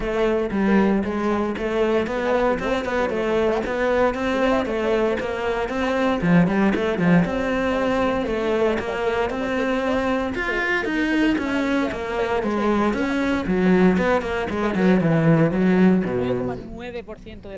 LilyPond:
\new Staff \with { instrumentName = "cello" } { \time 4/4 \tempo 4 = 116 a4 g4 gis4 a4 | b4 c'8 b8 a4 b4 | c'4 a4 ais4 c'4 | f8 g8 a8 f8 c'2 |
a4 ais4 c'2 | f'4 dis'4 cis'4 ais4 | gis4 cis'4 fis4 b8 ais8 | gis8 fis8 e4 fis4 b,4 | }